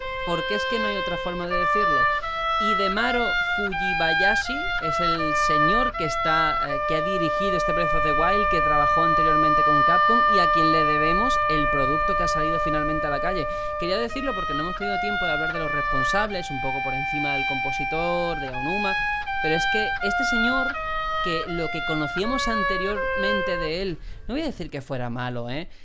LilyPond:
\new Staff \with { instrumentName = "oboe" } { \time 4/4 \tempo 4 = 81 c''2 d''4 e''4 | f''4 g''4 f''8 e''8 d''4 | e''4 d''2.~ | d''1~ |
d''2. dis''4 | f''4 d''4 g''2~ | g''4 gis''4 g''4 f''4 | dis''4 f''4 cis''4 c''4 | }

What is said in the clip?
Porque es que no hay otra forma de decirlo. Hidemaro Fujibayashi es el señor que está eh, que ha dirigido este Breath of the Wild, que trabajó anteriormente con Capcom y a quien le debemos el producto que ha salido finalmente a la calle. Quería decirlo porque no hemos tenido tiempo de hablar de los responsables, un poco por encima del compositor, de Aonuma, pero es que este señor que lo que conocíamos anteriormente de él, no voy a decir que fuera malo, ¿eh?